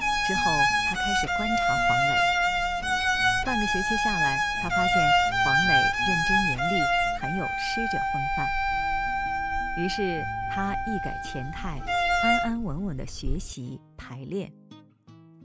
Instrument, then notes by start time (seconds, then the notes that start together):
violin
0.00 G#5
0.95 F#5
1.27 F5
2.82 F#5
3.45 G#5
4.69 F5
5.31 G5
5.93 G#5
6.57 F5
7.20 G5
11.86 F5